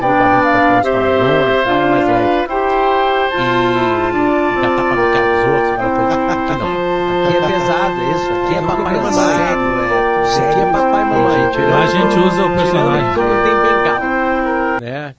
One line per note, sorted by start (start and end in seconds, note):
0.00 0.82 B3
0.00 0.82 D4
0.00 0.82 D5
0.00 0.42 G5
0.43 0.84 F5
0.82 1.64 C4
0.82 1.64 G4
0.82 2.07 C5
0.82 1.64 E5
1.64 2.45 D4
1.64 2.47 F4
1.64 2.46 F5
2.07 2.48 B4
2.45 3.27 E4
2.45 3.32 G4
2.45 4.13 C5
2.45 3.30 G5
3.30 5.78 F4
3.30 3.73 F4
3.30 4.94 A5
3.73 4.12 E4
4.12 4.53 D4
4.12 5.78 D5
4.54 4.95 C4
4.95 5.77 A#3
4.95 6.59 G5
5.78 6.60 C4
5.78 6.60 E4
5.78 9.08 C5
6.60 8.23 F3
6.60 10.70 F4
6.60 9.90 A5
8.23 8.63 F4
8.63 9.04 E4
9.08 9.47 D4
9.08 10.73 D5
9.47 9.87 C4
9.87 10.70 A#3
9.87 11.54 G5
10.70 11.12 C4
10.70 11.52 E4
10.70 12.77 C5
11.12 11.51 A#3
11.51 11.92 A3
11.51 13.97 F4
11.51 13.16 A5
11.94 12.35 G3
12.38 13.15 F3
12.77 12.97 D5
12.97 13.18 E5
13.15 13.97 A#3
13.15 14.00 D5
13.15 14.79 G5
13.97 14.79 C4
13.97 14.79 E4
13.97 14.41 C5
14.44 14.79 A#4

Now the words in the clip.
eu, a gente pode falar uns palavrões, lá é mais leve e, e dar tapa na cara dos outros, aquela coisa. Aqui não. Aqui é pesado, é isso. Aqui é, é um papai e mamãe. Sério, é tudo sério. Aqui é papai e mamãe. Tirando Lá a gente quando, usa o personagem. Tirando quando tem bengala. Né?